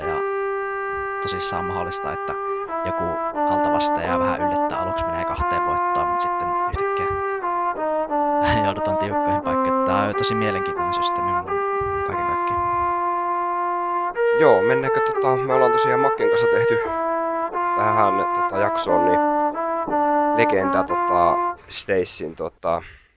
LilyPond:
\new Staff \with { instrumentName = "trombone" } { \time 4/4 \tempo 4 = 89 g'1 | e'4 d'4 c'8 d'8 e'4 | f'2 g'4 f'8 dis'8 | d'4 dis'8 d'8 c'4 g'4 |
f'4 g'4 f'2~ | f'4 ais'4 a'8 g'8 a'4 | ais'4 e'4 f'4. e'8 | d'4 e'8 d'4 cis'8 f'4 | }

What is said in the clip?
ja tosissaan mahdollista, että joku altavastaja vähän yllättää aluksi menee kahteen voittoon, mutta sitten yhtäkkiä joudutaan tiukkoihin paikkoihin. Tämä on tosi mielenkiintoinen systeemi kaiken kaikkiaan. Joo, mennäänkö tota, me ollaan tosiaan Makken kanssa tehty tähän tota, jaksoon, niin legenda tota, Stacyn tota,